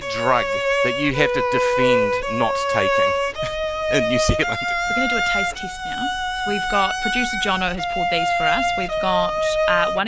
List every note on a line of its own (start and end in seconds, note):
0.01 1.12 C#5
1.13 2.22 B4
2.22 3.33 C#5
3.35 4.41 D#5
4.41 5.52 F5
5.55 7.77 F#5
7.77 8.88 F5
8.88 9.99 D#5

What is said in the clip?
drug that you have to defend not taking in New Zealand. We're going to do a taste test now. So we've got producer Jono has poured these for us. We've got uh, one